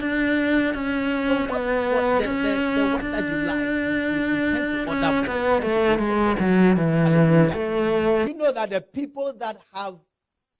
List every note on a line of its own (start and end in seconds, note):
0.00 0.74 D4
0.74 1.49 C#4
1.49 2.24 B3
2.24 2.99 C#4
3.00 4.88 D4
4.88 5.25 C#4
5.26 5.62 B3
5.62 5.98 A3
5.98 6.36 G#3
6.39 6.76 F#3
6.76 7.51 E3
7.53 8.27 A3